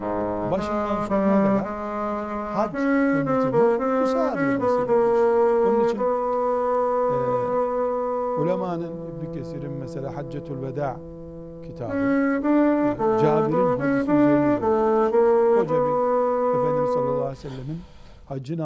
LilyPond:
\new Staff \with { instrumentName = "bassoon" } { \time 4/4 \tempo 4 = 111 gis,4 gis4 g4 gis4~ | gis4 cis'4 c'8 ais8 c'4 | cis'8 b8 ais2 b4~ | b1 |
e1~ | e2 cis'4 d'4 | a4 b8 cis'8 d'4 a4 | ais4 b2. | }